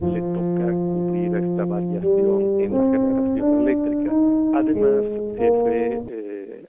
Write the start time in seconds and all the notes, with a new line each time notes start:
0.00 F3
2.01 G3
2.71 C4
3.39 D4
4.06 D#4
4.73 G#3
5.38 A#3